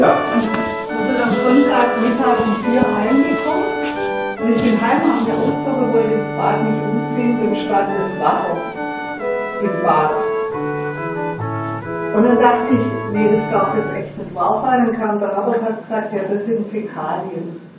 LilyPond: <<
  \new Staff \with { instrumentName = "trumpet" } { \time 4/4 \tempo 4 = 137 d''4 e''4 fis''4 e''4 | d''4 cis''4 b'4 e''4 | fis''4 g''4 e''2 | fis''1~ |
fis''2 a''4. g''8 | fis''4 e''4 d''4 cis''4 | b'2 a'4 b'4 | cis''2 fis''2 | }
  \new Staff \with { instrumentName = "horn" } { \time 4/4 a'2. b'4~ | b'4 a'4 gis'4 a'4~ | a'4 b'4 a'2~ | a'1~ |
a'1~ | a'4 b'2 a'4~ | a'4 gis'4 e'4 gis'4 | a'1 | }
  \new Staff \with { instrumentName = "trombone" } { \time 4/4 fis'4 e'4 d'4 b4 | e'2 d'4 e'4 | d'2 cis'2 | d'1~ |
d'2 e'8 d'8 e'4 | d'4 b4 e'2 | fis'4 e'8 d'8 cis'4 e'4~ | e'2 d'4 cis'4 | }
  \new Staff \with { instrumentName = "tuba" } { \time 4/4 d'4 cis'4 d'4 gis4~ | gis4 a4 b4 cis'4 | d'4 g4 a2 | d1~ |
d4 d'4 cis'2 | d'4 gis2 a4 | d4 e4 a,4 e4 | a4 a,4 d2 | }
>>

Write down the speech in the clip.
Ja. Wir sind am Sonntagmittag um vier heimgekommen und ich bin heim, habe mir ausgezogen, wollte ins Bad mich umziehen und stand das Wasser im Bad. Und dann dachte ich, nee, das darf jetzt echt nicht wahr sein. Dann kam der Rabbi und hat gesagt, ja, das sind Fäkalien.